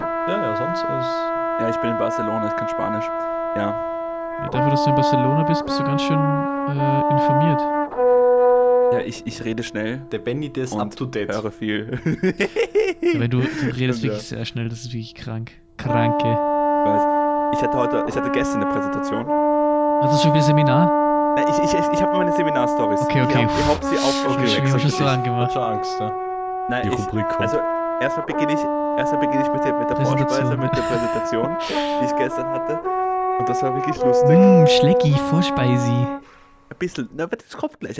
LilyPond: \new Staff \with { instrumentName = "trombone" } { \time 4/4 \tempo 4 = 53 e'1 | d'4 cis'4 d'4 b4 | e'1~ | e'2 d'2 |
cis'4 d'2.~ | d'4 cis'4 fis'2 | e'4 d'2 e'4 | d'8 e'8 fis'4 b4 cis'4 | }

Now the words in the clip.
ja, ja, sonst ist. Ja, ich bin in Barcelona, ich kann Spanisch. Ja. Ja, dafür, dass du in Barcelona bist, bist du ganz schön äh, informiert. Ja, ich, ich rede schnell, Der Benny, der ist up to date. höre viel. Ja, weil du, du redest Stimmt, wirklich sehr schnell, das ist wirklich krank. Kranke. Ich weiß. Ich hatte heute, ich hatte gestern eine Präsentation. Hast du schon wieder Seminar? Nein, ich, ich, ich habe meine Seminarstories. Okay, okay. Ich habe hab sie aufgeschrieben. Ich habe schon so angemacht. schon Angst, ja. Nein, Die ich, Rubrik kommt. Also erstmal beginne ich, erstmal beginne ich mit der, mit der Präsentation. Vorspeise, mit der Präsentation, die ich gestern hatte. Und das war wirklich lustig. Mmm, Schlecki, Vorspeisi. Ein bisschen, na, das kommt gleich.